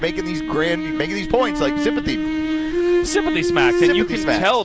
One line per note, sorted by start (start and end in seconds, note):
0.00 1.36 D#4
1.36 2.04 D4
2.04 2.72 D#4
2.72 3.06 F4
3.06 3.39 D#4
3.39 4.07 F4
4.08 4.43 D#4